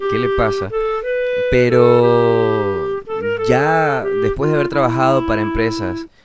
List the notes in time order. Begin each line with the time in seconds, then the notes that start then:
0.00 G4
0.69 A4
1.03 B4
1.68 A4
2.01 G4
3.06 A4
3.21 A#4
3.37 A4
4.01 G4
4.38 F4
4.69 E4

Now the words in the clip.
¿Qué le pasa? Pero ya después de haber trabajado para empresas